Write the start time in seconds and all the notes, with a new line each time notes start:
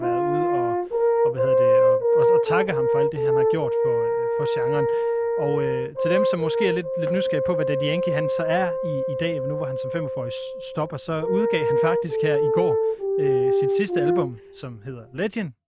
0.00 F4
0.90 A#4
1.36 C5
2.00 A#4
2.45 A4
2.69 A#4
3.13 A4
3.58 A#4
5.95 C5
6.38 A#4
6.82 C5
11.17 A#4
12.09 A4
12.98 G4
13.87 F4